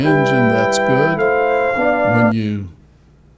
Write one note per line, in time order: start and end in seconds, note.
0.00 1.15 G3
0.00 1.73 E4
0.00 1.19 B4
0.00 1.18 G5
1.15 1.73 A3
1.15 1.77 C5
1.15 2.32 F5
1.75 2.32 B3
1.75 2.32 D4
1.75 2.32 D5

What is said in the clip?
engine, that's good. When you